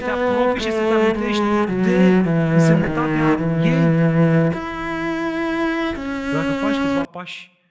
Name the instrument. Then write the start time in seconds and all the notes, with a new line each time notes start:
cello
0.00 B3
0.59 A3
1.15 G#3
1.68 F#3
2.24 E3
2.86 D#3
3.38 E3
4.53 E4
5.95 C#4